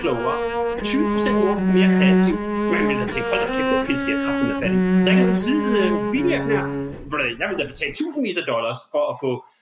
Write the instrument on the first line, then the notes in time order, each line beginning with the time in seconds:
cello
0.00 A#3
0.81 G#3
1.57 F#3
2.30 G#3
3.11 A#3
3.47 C4
3.85 C#4
4.63 F#3
5.40 G#3
6.15 C#3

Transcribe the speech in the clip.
klogere, 20% mere kreativ. Man ville da tænke, hold da kæft, den pille skal jeg kraften med fat i. Hvis der ikke er nogen side øh, bivirkninger, jeg vil da betale tusindvis af dollars for at få